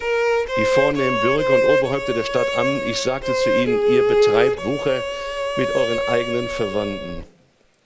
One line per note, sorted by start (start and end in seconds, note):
0.00 0.46 A#4
0.47 0.93 C5
0.95 1.38 C#5
1.38 1.83 C5
1.83 3.21 C#5
3.21 3.66 C5
3.66 4.57 G#4
4.57 7.20 C#5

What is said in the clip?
die vornehmen Bürger und Oberhäupter der Stadt an. Ich sagte zu ihnen, ihr betreibt Wucher mit euren eigenen Verwandten.